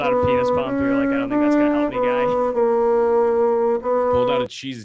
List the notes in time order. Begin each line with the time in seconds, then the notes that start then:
0.00 B3
0.63 C#4
1.29 D4
1.91 B3
2.53 A#3
3.82 B3